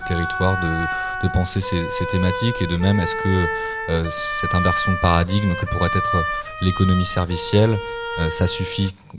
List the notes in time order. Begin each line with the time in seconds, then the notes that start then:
0.00 F#4
1.61 B4
2.79 A4
4.03 D5
5.28 C5
5.65 D5
6.44 D#5
7.29 A#4